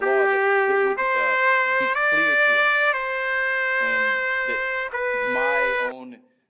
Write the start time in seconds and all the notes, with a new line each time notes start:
0.00 G4
0.97 C5
1.94 D5
2.93 C5
4.92 B4